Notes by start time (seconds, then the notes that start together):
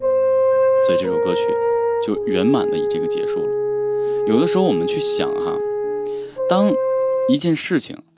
0.00 C5
1.03 A#4
2.11 G#4
6.36 C5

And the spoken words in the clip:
所以这首歌曲就圆满的以这个结束了。有的时候我们去想哈，当一件事情